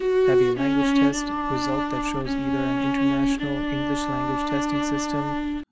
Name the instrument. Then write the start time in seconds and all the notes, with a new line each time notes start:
viola
0.00 F#4
0.56 C#4
1.12 D4
2.25 C#4
3.39 D4